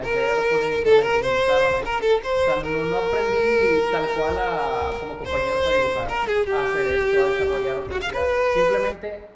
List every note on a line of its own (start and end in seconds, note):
0.03 0.84 A#4
0.84 1.02 A4
1.02 1.22 A#4
1.22 1.82 C5
1.85 2.01 A#4
2.01 2.21 A4
2.23 2.63 C5
2.63 5.25 A#4
5.25 6.06 C5
6.08 6.27 A#4
6.27 6.46 G#4
6.46 7.88 G4
7.90 8.00 F#4
8.01 8.11 F5
8.13 8.92 B4